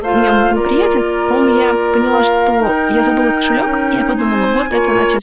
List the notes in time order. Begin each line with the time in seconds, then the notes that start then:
0.00 A3 F4 C5 F5
0.54 A#3 A#4 D5
2.10 F5
2.59 D#4 G5
3.64 C#4
4.15 C4 C5 G#5
4.69 A#3 F4 C#5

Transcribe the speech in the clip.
Мне он был приятен, по-моему, я поняла, что я забыла кошелек. Я подумала, вот это, значит,